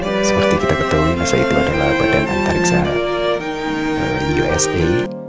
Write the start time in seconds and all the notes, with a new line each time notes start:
0.00 G3 G4 B4 D5
0.59 C4 C5 E5
1.13 A3 C4 F5
1.72 A#3 E4 G5
1.99 A3
2.26 G3 F4 A5
2.58 F3
2.84 A#3 A#4 D5
3.39 D#3 D#4 G5
4.27 F4
4.48 D#4 G4
4.79 D4 F4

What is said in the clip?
Seperti kita ketahui NASA itu adalah badan antariksa uh, eh, USA.